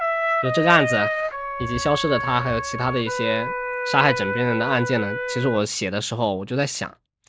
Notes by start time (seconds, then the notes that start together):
0.00 E5
0.43 D#5
1.31 C#5
3.05 B4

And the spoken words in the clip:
就这个案子，以及消失的他，还有其他的一些杀害枕边人的案件呢，其实我写的时候我就在想，